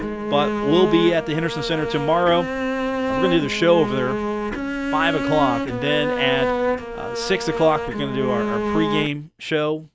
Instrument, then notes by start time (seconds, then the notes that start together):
cello
0.00 G#3
1.13 A#3
2.28 C4
3.40 G#3
4.54 C#4
5.69 B3
6.78 A#3
7.92 G#3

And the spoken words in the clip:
But we'll be at the Henderson Center tomorrow. We're going to do the show over there, 5 o'clock. And then at uh, six o'clock, we're going to do our, our pregame show.